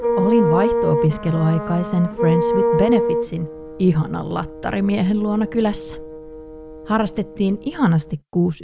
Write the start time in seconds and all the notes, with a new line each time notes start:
0.00 A#3
1.08 G#3
2.16 A#3
3.25 D#3